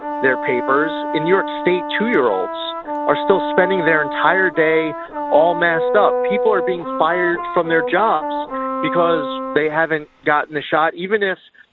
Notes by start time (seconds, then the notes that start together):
0.00 D4
2.28 E4
2.85 D4
4.53 E4
5.10 D4
5.66 B3
6.82 C4
7.06 E4
7.36 F4
7.63 B3
7.92 E4
8.19 D4
8.49 C4